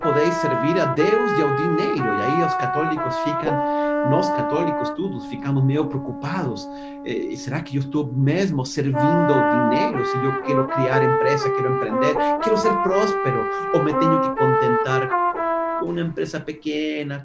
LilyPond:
\new Staff \with { instrumentName = "trombone" } { \time 4/4 \tempo 4 = 121 e'2 gis'2 | fis'2 e'4 d'4~ | d'2 cis'2~ | cis'1~ |
cis'2 d'2 | g'4 c'8 e'8 a'4 g'4 | c'8 d'8 e'8 f'8 g'2 | c'4 a'4 g'8 f'8 e'4 | }